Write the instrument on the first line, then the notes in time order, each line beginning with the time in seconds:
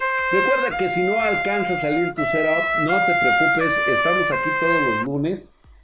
trumpet
0.00 C5
0.70 F5
2.17 E5
2.88 F5
3.60 D5
4.32 C5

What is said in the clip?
Recuerda que si no alcanza a salir tu setup, no te preocupes, estamos aquí todos los lunes